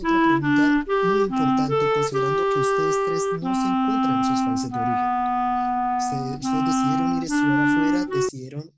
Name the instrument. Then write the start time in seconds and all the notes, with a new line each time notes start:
clarinet
0.02 E4
0.40 D4
0.86 G4
1.28 C4
1.68 A4
2.11 G4
3.41 C4
4.69 B3
6.40 C4
7.26 D4
8.08 F#4